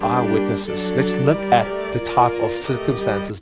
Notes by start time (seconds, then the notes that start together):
0.00 G3 A#3 D4 G4
0.64 F#3 D4 A4 D5
1.31 G3 G4 A#4
1.68 A3
1.95 A#3 F4
2.63 A3 G4 D#5
2.96 G3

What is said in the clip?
eyewitnesses, let's look at the type of circumstances